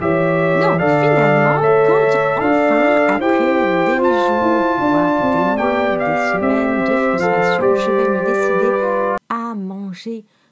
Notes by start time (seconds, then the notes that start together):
0.00 E3 G4 C#5 E5
0.78 D3 A4 D5 F5
1.60 A3 C#5 E5
2.40 D4 D5 F5
3.19 E4 G4 C5 G5
3.96 F4
4.03 A5
4.41 E4
4.79 D4 D5
5.21 C4
5.57 B3 G4 G5
5.99 F5
6.40 C4 E5
6.78 C5
7.17 F3 A4 F5
7.60 G3 G4 D5
8.38 B4
8.80 F4